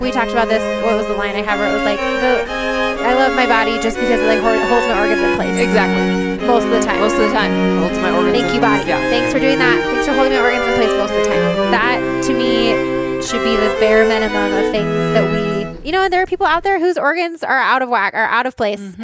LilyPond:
<<
  \new Staff \with { instrumentName = "violin" } { \time 4/4 \tempo 4 = 122 dis''2. f''4 | g''4 gis''4 f''2 | fis''8 gis''8 a''4 gis''4 fis''4~ | fis''4 dis''4 cis''4 dis''4~ |
dis''4 f''8 g''8 gis''4 g''4~ | g''4 f''4 dis''4 d''4 | c''2. e''4 | fis''2 e''2 | }
  \new Staff \with { instrumentName = "violin" } { \time 4/4 c''2. cis''4~ | cis''4 dis''4 cis''2 | b'4 cis''4. b'8 ais'4~ | ais'4 gis'8 fis'8 f'4 ais'4 |
gis'4. ais'8 c''4 ais'4~ | ais'8 c''8 d''4. c''4 b'8 | g'2. c''4~ | c''4 b'8 a'8 gis'2 | }
  \new Staff \with { instrumentName = "viola" } { \time 4/4 gis'1 | ais'4 gis'2. | fis'2 f'4 cis'4~ | cis'4 c'4 cis'2 |
c'4 cis'4 dis'4. f'8 | g'8 gis'4 g'4 gis'4 g'16 f'16 | e'2. g'4 | a'4 dis'4 b2 | }
  \new Staff \with { instrumentName = "cello" } { \time 4/4 gis2. cis'4 | c'8 ais8 c'4 cis'2 | d'4 cis'8 b8 cis'4 fis4~ | fis4 gis4 ais8 gis8 fis4 |
gis4 cis4 c8 ais,8 dis4 | dis'4 b4 c'8 gis8 f8 g8 | c2. c'8 b8 | a4 b4 e2 | }
>>